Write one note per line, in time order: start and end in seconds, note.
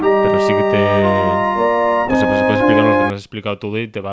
0.00 1.55 G3
0.00 1.02 G4
0.00 1.56 D#5
0.00 2.09 A#5
1.02 2.06 F4
1.55 2.07 A#3
1.55 2.08 D5
2.08 2.59 C4
2.08 2.59 D#4
2.08 3.10 C5
2.08 3.10 G#5
2.59 3.10 D4
2.59 3.10 F4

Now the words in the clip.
pero sí que te... Pues se, pues se puede explicar lo que no has explicado tú y te va